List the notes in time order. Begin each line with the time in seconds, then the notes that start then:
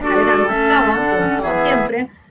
0.00 D4 F#4 A4 D5
0.48 A3 C#4 E5
0.93 D3 D4 F#5
1.17 C#4
1.42 E3 B3 G#4 E5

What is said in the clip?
escalera no estaba donde estaba siempre